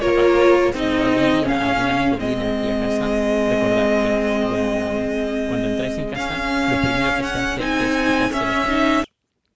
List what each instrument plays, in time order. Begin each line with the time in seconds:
0.00 cello A#3, viola F4, violin A#4 C#5
0.69 cello C4, viola D#4, violin G#4
0.76 violin D#5
1.42 viola C#4, cello C#4, violin F5
2.18 cello G#3, viola C4, violin D#5
6.14 cello C#4, viola C#4, violin F5
7.22 violin F#5
7.58 cello C4, viola D#4, violin G#5
8.31 viola C#4, cello C#4, violin E5
8.68 viola D#4